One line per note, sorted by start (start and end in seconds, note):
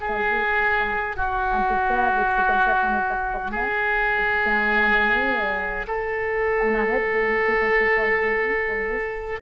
0.00 1.16 G#4
1.16 3.51 F#4
3.51 5.86 G#4
5.87 9.40 A4